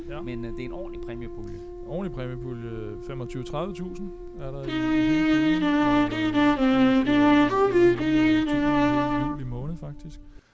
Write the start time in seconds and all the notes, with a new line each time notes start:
0.00 F4
4.68 D#4
5.61 D4
6.11 D#4
6.33 D4
6.56 C4
7.06 D4
7.49 G4
7.71 F4
7.99 D#4
8.46 D4